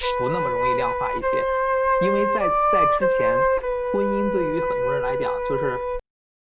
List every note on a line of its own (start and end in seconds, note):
0.01 1.21 B4
1.21 2.39 C5
2.39 2.99 D5
3.00 3.60 C5
3.61 5.99 B4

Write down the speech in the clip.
不那么容易量化一些。因为在在之前，婚姻对于很多人来讲，就是